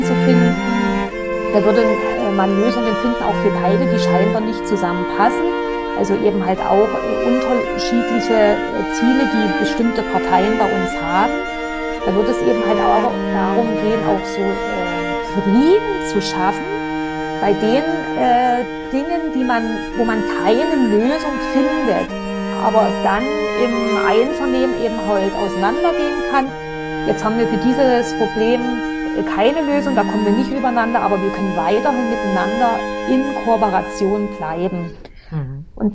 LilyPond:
<<
  \new Staff \with { instrumentName = "violin" } { \time 4/4 \tempo 4 = 55 f''4 c''4 d''4 c''4 | ais'2 dis''4 f''4 | g''4 f''2 d''4 | dis''4 f''4 g''2~ |
g''4.~ g''16 gis''8 ais''4 gis''8.~ | gis''16 ais''4 c'''4 ais''4. gis''16~ | gis''16 g''2~ g''8. ais''4 | gis''1 | }
  \new Staff \with { instrumentName = "violin" } { \time 4/4 a'8 ais'8 c''4. ais'4 a'8 | f'2 c''4. ais'8~ | ais'4 a'4 ais'2~ | ais'1~ |
ais'2.~ ais'16 c''8.~ | c''16 dis''2. d''8.~ | d''16 ais'2.~ ais'8. | c''1 | }
  \new Staff \with { instrumentName = "viola" } { \time 4/4 c'4 f'2. | d'2 g'4 f'4 | dis'8 d'8 c'4 d'8 dis'8 f'4 | dis'4. d'8 dis'2~ |
dis'2~ dis'16 f'4 dis'8.~ | dis'16 ais'4 gis'8 g'8 f'8 dis'8 f'8.~ | f'16 dis'2.~ dis'8.~ | dis'1 | }
  \new Staff \with { instrumentName = "cello" } { \time 4/4 f8 g8 a4 ais4 f4 | ais2 c'4 d'4 | dis'4 f'4 ais4. gis8 | g8 dis8 ais4 dis2~ |
dis4~ dis16 dis'4 d'4 c'8.~ | c'16 g4 gis4 ais4.~ ais16~ | ais16 dis2 dis'4 g8. | gis1 | }
>>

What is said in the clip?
zu finden. Da würde äh, man Lösungen finden, auch für Teile, die scheinbar nicht zusammenpassen. Also eben halt auch äh, unterschiedliche äh, Ziele, die bestimmte Parteien bei uns haben. Da wird es eben halt auch darum gehen, auch so äh, Frieden zu schaffen bei den äh, Dingen, die man, wo man keine Lösung findet, aber dann im Einvernehmen eben halt auseinandergehen kann. Jetzt haben wir für dieses Problem äh, keine Lösung, da kommen wir nicht übereinander, aber wir können weiterhin miteinander in Kooperation bleiben. Mhm. Und